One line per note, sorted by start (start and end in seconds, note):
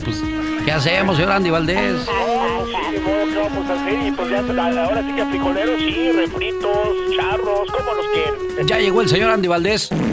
0.02 0.70 D#4
0.70 1.75 C#4
1.75 2.05 B3
2.05 2.75 A#3
2.81 3.46 D#4
3.46 4.16 C#4
4.18 4.88 B3
4.88 5.57 C#4
5.57 5.92 D#4
5.94 6.29 E4
6.30 7.67 F#4
7.67 8.36 G#4
8.36 9.40 F#4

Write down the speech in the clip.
pues, ¿qué hacemos, señor Andy Valdés? No, pues sí, ni modo, ¿qué vamos a hacer? Y pues ya, se- ahora sí que frijoleros, sí, refritos, charros, ¿cómo los quieren? ¿Ya llegó el señor Andy Valdés?